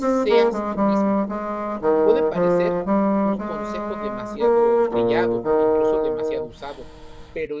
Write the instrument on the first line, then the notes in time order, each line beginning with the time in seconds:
bassoon
0.00 C4
0.29 A#3
0.51 G#3
0.75 G3
1.28 G#3
1.81 D#3
2.34 F3
2.85 G3
3.38 G#3
4.38 A#3
4.90 A#2
5.43 D#3